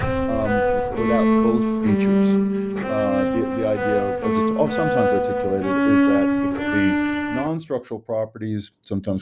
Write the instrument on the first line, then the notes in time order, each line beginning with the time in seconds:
double bass
0.00 C4
0.45 B3
0.96 A3
1.86 G3
2.82 C4
3.76 B3
4.22 A3
4.68 B3
5.62 C#4
6.57 D4